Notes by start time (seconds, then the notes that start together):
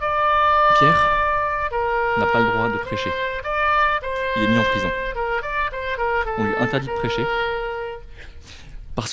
0.00 D5
1.71 A#4
2.85 C5
3.43 D5
4.01 C5
5.15 A#4
5.42 D5
5.72 C5
5.97 A#4
6.25 A4
6.86 A#4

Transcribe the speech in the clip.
Pierre n'a pas le droit de prêcher. Il est mis en prison. On lui interdit de prêcher parce